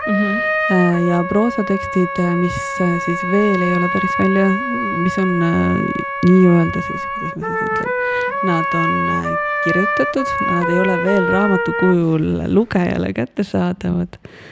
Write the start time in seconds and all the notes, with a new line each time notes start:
0.00 D#5
0.93 C#5
7.41 A4
7.84 B4
8.30 C#5
9.23 D5
10.16 C#5
10.61 B4
11.06 A#4